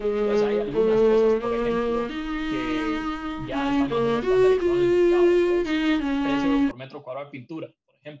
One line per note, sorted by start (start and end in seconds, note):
0.00 0.70 G#3
0.74 1.41 A3
1.41 2.09 A#3
2.09 3.50 D#4
3.52 3.87 C#4
3.90 4.23 A#3
4.23 4.58 F#4
4.60 5.65 F4
5.65 6.00 D#4
6.00 6.70 C#4